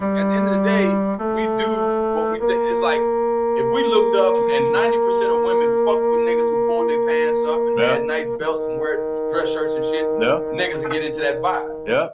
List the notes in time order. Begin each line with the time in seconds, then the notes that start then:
0.00 G3
1.18 A3
2.39 A#3
8.39 D#3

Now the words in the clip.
at the end of the day, we do what we think. It's like if we looked up and 90 percent of women fucked with niggas who pulled their pants up and Yeah. had nice belts and wear dress shirts and shit, Yeah, niggas would get into that vibe. yeah.